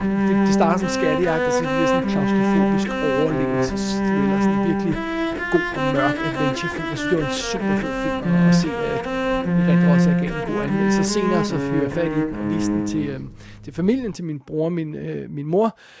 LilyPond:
\new Staff \with { instrumentName = "cello" } { \time 4/4 \tempo 4 = 146 g2 c'4 b4 | c'4 g2 c'4 | c4 g2. | e'4 f'4 c'8 d'8 e'8 c'8 |
f'8 e'8 d'8 c'8 ais8 g8 c'4 | f4 ais4 c'4 f4~ | f4 ais8 gis8 g4 gis4 | cis4 dis4 gis,2 | }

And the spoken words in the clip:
det, det starter som skattejagt, og så bliver det sådan en klaustrofobisk overlevelsesthriller, sådan virkelig god og mørk adventurefilm. Jeg synes, det var en super fed film at, at se, og jeg rent også, at jeg gav en god anmeldelse. Senere så fik jeg fat i den og viste den til, øh, til familien, til min bror og min, øh, min mor,